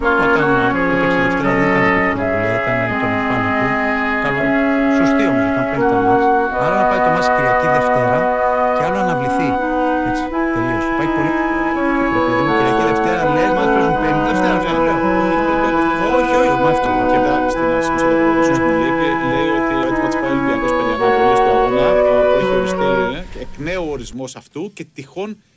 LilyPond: <<
  \new Staff \with { instrumentName = "flute" } { \time 4/4 \tempo 4 = 83 cis''2 dis''4 e''4 | dis''2 e''2 | fis''4 dis''2.~ | dis''16 fis''2 gis''4.~ gis''16~ |
gis''4~ gis''16 fis''2~ fis''8.~ | fis''16 gis''2 fis''4.~ fis''16~ | fis''16 gis''2.~ gis''8.~ | gis''4 fis''4 d''4 cis''4 | }
  \new Staff \with { instrumentName = "oboe" } { \time 4/4 f'8 fis'8 gis'4 a'4 gis'4~ | gis'1 | fis'1~ | fis'4~ fis'16 b'2~ b'8.~ |
b'16 cis''2 b'4.~ b'16~ | b'1~ | b'1 | cis''2~ cis''8 b'4 ais'8 | }
  \new Staff \with { instrumentName = "clarinet" } { \time 4/4 cis'1 | c'2 cis'2~ | cis'4 b2.~ | b8. cis'8 dis'4 e'4.~ e'16~ |
e'2~ e'16 dis'8 cis'8 dis'8.~ | dis'16 e'2. dis'8.~ | dis'16 e'2.~ e'8.~ | e'4 fis'2. | }
  \new Staff \with { instrumentName = "bassoon" } { \time 4/4 ais4 f4 fis4 cis4 | gis2 cis'2 | ais4 b2.~ | b2~ b16 e'4 dis'8.~ |
dis'16 cis'8 b8 a4 b8 a8 gis8 fis16~ | fis16 e8 fis8 gis8 e8 b4 b,8.~ | b,16 e2~ e8. e'8 dis'8 | cis'8 b8 ais4 b4 fis4 | }
>>